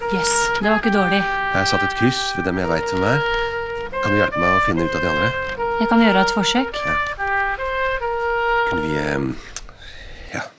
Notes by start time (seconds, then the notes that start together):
0.00 A#4
0.62 G#4
0.82 G4
2.62 A#4
3.92 C5
4.31 D5
4.76 C5
5.57 A#4
6.72 D5
7.17 G4
7.58 C5
8.00 A#4